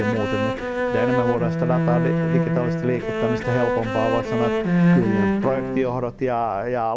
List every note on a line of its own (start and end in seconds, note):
0.00 0.16 B3
0.16 0.56 C4
0.59 1.38 B3
1.38 2.99 E3
3.01 3.41 A3
3.42 3.82 B3
3.84 4.24 C4
4.24 4.64 A3
4.64 5.02 F3
5.02 5.42 G3
5.45 5.86 C3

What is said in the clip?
ja muuten. Mitä enemmän voidaan sitä dataa digitaalisesti liikuttaa, niin sitä helpompaa voisi sanoa, että Kyllä. projektijohdot ja, ja